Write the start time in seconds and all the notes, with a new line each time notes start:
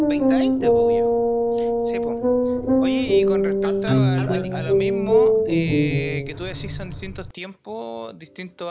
0.00 D4
0.19 C4
0.62 A#3
2.21 B3
2.66 C4
3.07 G3
3.87 C3
4.27 F#3
4.67 G3
5.07 A3
5.47 E3
5.69 D3
5.88 C#3